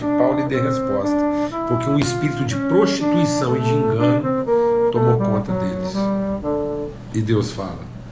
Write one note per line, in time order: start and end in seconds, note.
0.00 0.49 D4
0.52 1.01 C4
1.01 1.50 D4
1.50 1.99 E4
2.01 2.49 F4
2.49 2.98 C#4
2.98 3.46 D4
3.46 3.95 A3
3.98 4.22 D4
4.22 4.45 C4
4.45 4.93 A#3
4.93 5.17 A3
5.17 5.42 G3
5.47 5.92 F#3
5.92 6.40 G3
6.40 6.90 D3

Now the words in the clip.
de pau lhe dê resposta. Porque um espírito de prostituição e de engano tomou conta deles. E Deus fala: